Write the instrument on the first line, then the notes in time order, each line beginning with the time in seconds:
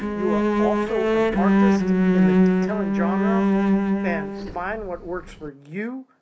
cello
0.00 G#3
0.88 A3
1.34 G3
1.79 F#3
2.67 G3